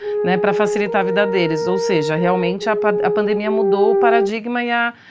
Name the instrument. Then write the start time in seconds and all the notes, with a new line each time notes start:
horn
0.00 G#4
0.85 A#4
2.58 G#4
3.44 G4